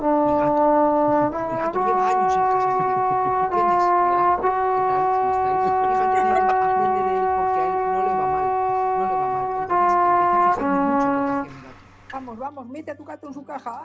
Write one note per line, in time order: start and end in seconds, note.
0.00 1.31 D4
1.31 1.74 E4
1.74 3.50 F#4
3.50 4.38 F4
4.42 9.69 F#4
9.69 10.57 F4
10.59 11.47 C#4